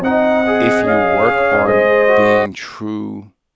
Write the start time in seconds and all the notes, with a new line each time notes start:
0.00 C4 D#4 D#5 F#5
0.46 G#4
0.83 C#4 F5
1.27 C#5
1.66 G#3 C5 D#5
2.07 F#4